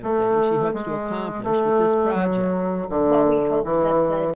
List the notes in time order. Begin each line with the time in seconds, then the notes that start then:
0.03 A3
0.73 G#3
1.43 A3
2.15 F#3
2.89 D3
3.64 E3